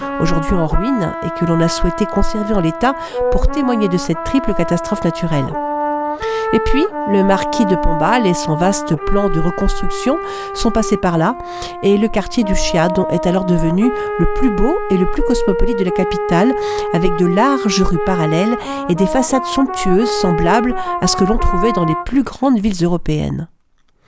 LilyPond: \new Staff \with { instrumentName = "trombone" } { \time 4/4 \tempo 4 = 87 cis'4 e'2.~ | e'8 b8 cis'4 e'2 | d'4 a'4 d'2~ | d'4 g'2. |
f'2 dis'2 | gis'2 ais'4 gis'4~ | gis'4 g'4 gis'4 cis'8 dis'8 | f'8 fis'8 gis'4 fis'16 f'16 fis'8 f'4 | }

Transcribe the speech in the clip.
aujourd'hui en ruine, et que l'on a souhaité conserver en l'état pour témoigner de cette triple catastrophe naturelle. Et puis, le marquis de Pombal et son vaste plan de reconstruction sont passés par là, et le quartier du Chiad est alors devenu le plus beau et le plus cosmopolite de la capitale, avec de larges rues parallèles et des façades somptueuses semblables à ce que l'on trouvait dans les plus grandes villes européennes.